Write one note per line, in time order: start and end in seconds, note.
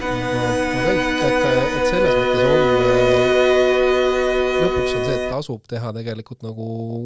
0.00 5.33 B3
0.00 2.03 D#4
0.00 5.33 B4
0.00 2.05 F#5
2.03 5.32 F#4
2.03 5.33 D#5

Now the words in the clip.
aga, aga ei, et, et selles mõttes on äh, lõpuks on see, et tasub teha tegelikult nagu,